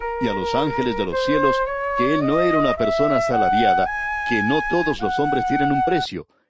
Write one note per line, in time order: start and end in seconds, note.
0.00 1.09 A#4
1.11 1.66 C5
1.66 2.21 C#5
2.21 2.76 D#5
2.76 3.31 E5
3.31 3.85 F#5
3.85 4.95 G#5
4.99 6.06 F#5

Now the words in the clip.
y a los ángeles de los cielos que él no era una persona asalariada, que no todos los hombres tienen un precio,